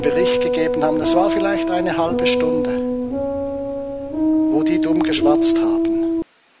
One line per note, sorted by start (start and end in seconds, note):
0.00 1.01 B3
1.01 2.05 E4
2.09 3.10 B3
3.10 4.12 C#4
4.12 5.15 D#4
5.19 6.22 E4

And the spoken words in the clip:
Bericht gegeben haben, das war vielleicht eine halbe Stunde wo die dumm geschwatzt haben.